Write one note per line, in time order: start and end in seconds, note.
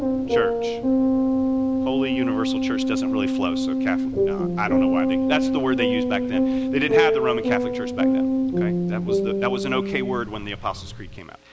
0.00 0.28 C4
0.29 0.82 A#3
0.82 4.12 C4
4.15 4.38 G3
4.38 4.65 F3
4.69 5.77 C4
5.77 6.32 B3
6.32 6.87 C4
6.88 7.43 A3
7.43 7.97 B3
7.97 8.52 C4
8.52 9.06 F3
9.06 10.16 G3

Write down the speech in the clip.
church. Holy Universal Church doesn't really flow, so Catholic, no, I don't know why they, that's the word they used back then. They didn't have the Roman Catholic Church back then, okay? That was, the, that was an okay word when the Apostles' Creed came out.